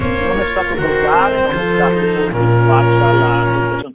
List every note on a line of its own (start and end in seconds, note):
0.00 0.76 A#3
0.00 0.35 C#4
0.00 0.37 C5
0.00 0.76 C#5
0.37 0.77 F4
0.37 1.52 A#4
0.77 1.54 D#3
0.77 1.12 F#4
0.77 2.33 C5
1.12 1.51 C4
1.53 2.31 F3
1.53 1.91 F4
1.53 2.32 A4
1.93 2.31 D#4
2.31 3.83 A#2
2.31 3.83 C#4
2.31 3.83 F4
2.31 3.83 A#4